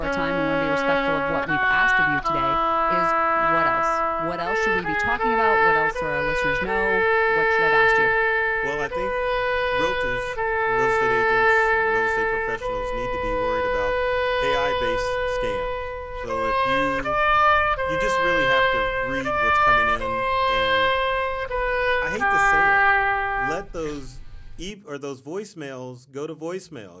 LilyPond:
\new Staff \with { instrumentName = "oboe" } { \time 4/4 \tempo 4 = 81 cis'2 fis'4 e'4~ | e'2 a'8 gis'8 a'4 | b'4 a'2. | b'2 a'2~ |
a'4 b'2.~ | b'2 c''4 d''4 | c''2 d''4 c''4~ | c''4 b'4 g'2 | }